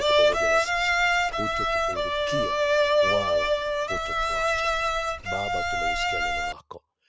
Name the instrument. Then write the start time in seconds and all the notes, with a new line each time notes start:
violin
0.00 D5
0.33 E5
0.66 F5
1.32 E5
1.95 D5
3.87 E5
5.25 F5